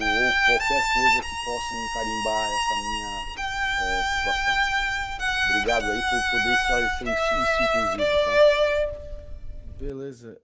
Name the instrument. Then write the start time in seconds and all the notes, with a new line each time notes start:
violin
0.00 G5
0.60 A5
1.22 A#5
3.37 G5
5.19 F#5
5.67 G5
5.80 F#5
7.05 E5
7.98 D5